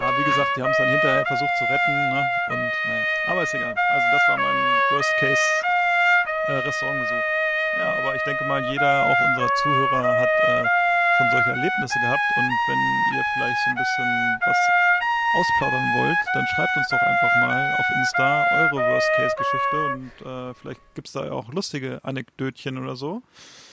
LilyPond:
\new Staff \with { instrumentName = "trumpet" } { \time 4/4 \tempo 4 = 96 cis''4 dis''4 f''2 | dis''2 f''4 cis''4 | dis''4 f''4 dis''2~ | dis''2 f''4 cis''4 |
dis''4 f''4. fis''8 gis''4 | ais''4 gis''4 fis''4 f''4 | ais''4 gis''4 fis''4 f''4 | fis''4 f''4 dis''4 cis''4 | }